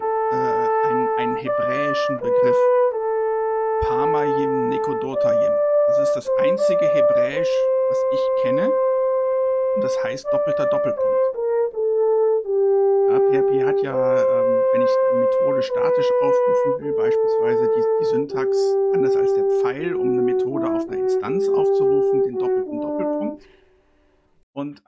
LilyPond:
\new Staff \with { instrumentName = "horn" } { \time 4/4 \tempo 4 = 82 a'2 d''4 b'4 | a'2. d''4~ | d''8 c''8 d''4 c''2~ | c''2 d''4 c''8 ais'8 |
a'4 g'2 c''4~ | c''4. b'4. a'4~ | a'4 g'2 fis'4 | e'8 fis'8 g'4. fis'8 d'4 | }